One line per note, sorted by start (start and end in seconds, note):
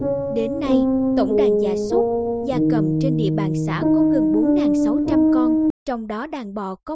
0.00 0.63 C#4
0.66 1.27 C4
1.27 1.90 G#3
1.90 2.52 A#3
2.52 3.78 D#3
3.80 4.42 D#4
4.42 5.05 D4
5.07 5.70 D#4